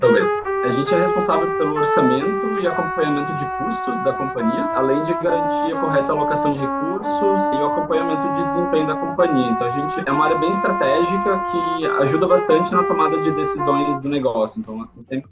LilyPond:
\new Staff \with { instrumentName = "trombone" } { \time 4/4 \tempo 4 = 137 ais'8 gis'8 g'4 gis'4 g'4 | a'4 g'4 fis'2~ | fis'2 e'2 | d'4 cis'4 d'4 cis'4 |
d'2 cis'2~ | cis'4 fis'2 f'4~ | f'2. g'4 | gis'8 f'8 g'2 f'4 | }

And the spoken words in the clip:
talvez. A gente é responsável pelo orçamento e acompanhamento de custos da companhia, além de garantir a correta alocação de recursos e o acompanhamento de desempenho da companhia. Então, a gente é uma área bem estratégica que ajuda bastante na tomada de decisões do negócio. Então, assim, sempre